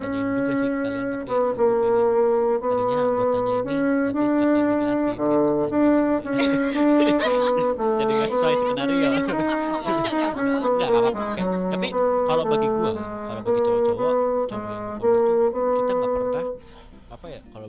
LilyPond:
\new Staff \with { instrumentName = "bassoon" } { \time 4/4 \tempo 4 = 116 cis'2~ cis'8 b8 ais4~ | ais4 b2 cis'4 | d'2 d4 d'4 | cis'4 d'4 b4 a4 |
b4 cis'4 dis'4 e'8 dis'8 | cis'8 b8 ais8 gis8 fis4 b4 | a4 gis4 ais4 b4 | gis4 ais4 b2 | }